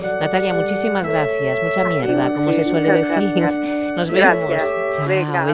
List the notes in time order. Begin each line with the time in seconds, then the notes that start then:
0.00 F#3 A4 D5 F#5
0.50 G3
1.03 A3 C#5 E5
2.02 D4 D5 F#5
4.07 A3 C#5 E5
4.56 G4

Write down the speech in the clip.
Natalia, muchísimas gracias. Mucha mierda, como se suele decir. Nos vemos. Chao,